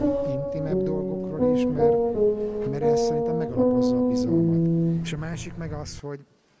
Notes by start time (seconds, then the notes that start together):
0.00 C#4
0.69 F#3
1.39 B3
1.78 A#3
2.14 G#3
2.81 A#3
3.56 B3
4.27 E3